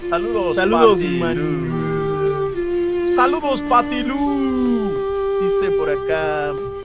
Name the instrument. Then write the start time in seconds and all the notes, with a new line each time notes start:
viola
0.00 F4
1.69 G4
2.54 F4
3.42 D4
4.26 G4